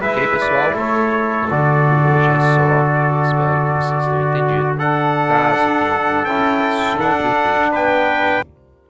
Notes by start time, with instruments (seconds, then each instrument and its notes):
0.00 double bass G#3, trombone E4, trumpet B4 E5
0.40 trumpet D5
0.74 double bass A3, trumpet A4 C#5
1.49 double bass D3, trombone F#4, trumpet D5
4.06 trumpet F#4
4.78 trombone D4, trumpet A4 F#5
5.52 double bass D4
6.24 double bass C#4, trombone E4, trumpet G5
6.99 double bass D4, trombone D4, trumpet F#5
7.71 double bass B3, trumpet B4 G5